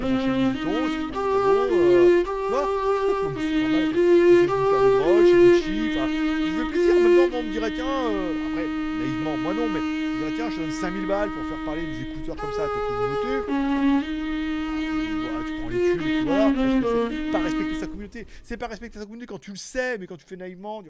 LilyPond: \new Staff \with { instrumentName = "viola" } { \time 4/4 \tempo 4 = 107 c'4 dis'4 g'4 f'4 | g'2 dis'4 f'4 | g'4 f'4 dis'2 | f'4 dis'2.~ |
dis'1~ | dis'2 gis'2 | cis'4 dis'2. | f'8 dis'8 cis'8 c'8 ais8 dis'4. | }